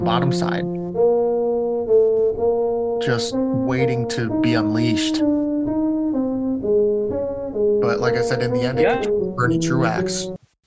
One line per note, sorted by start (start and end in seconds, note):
0.00 0.93 F3
0.93 1.87 A#3
1.87 2.34 A3
2.37 3.31 A#3
3.31 3.78 C4
3.78 4.25 A#3
4.29 5.18 D#4
5.18 5.65 D4
5.66 6.12 D#4
6.12 6.59 C4
6.62 7.09 G#3
7.10 7.53 C#4
7.53 8.00 G#3
8.01 8.48 A#3
8.48 8.72 B3
8.74 8.98 A#3
8.99 9.18 G#3
9.18 9.42 F#3
9.43 9.91 E3
9.95 10.36 F#3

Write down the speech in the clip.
bottom side, just waiting to be unleashed. But like I said, in the end, it yeah. Bernie Truax